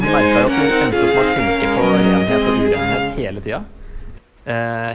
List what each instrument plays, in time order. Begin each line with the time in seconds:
0.00 cello G#3, viola D#4, violin C5 G#5
0.45 cello A#3, viola C#4, violin A#4 F#5
0.67 cello C4, viola D#4
0.91 cello C#4, viola F4, violin G#4 F5
1.14 cello C4, viola D#4
1.36 cello A#3, viola C#4, violin A#4
1.60 cello G#3
1.81 cello F#3, violin D#5
2.25 cello G#3, viola C4, violin G#4
2.71 cello C#3, viola G#3, violin F5